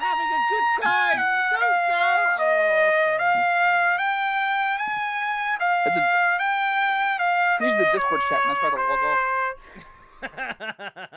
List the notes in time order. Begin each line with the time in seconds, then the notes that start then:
0.00 A#5
0.80 G#5
1.17 F#5
1.60 F5
2.38 D#5
3.18 F5
3.98 G5
4.78 G#5
5.59 F5
6.39 G5
7.19 F5
7.60 D#5
7.96 C#5
8.76 C5